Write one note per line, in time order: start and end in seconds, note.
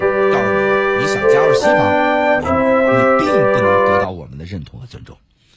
0.00 1.20 G3
0.00 1.60 G4
0.00 1.19 B4
0.00 1.61 D5
1.20 1.61 A3
1.20 1.61 C5
1.60 2.45 B3
1.60 2.41 D4
1.60 2.42 D5
1.60 2.43 G5
2.44 3.26 C4
2.44 2.85 E4
2.44 3.24 C5
2.44 3.25 E5
2.86 3.63 G4
3.24 4.04 G3
3.24 4.04 B4
3.24 4.04 D5
3.63 4.03 F4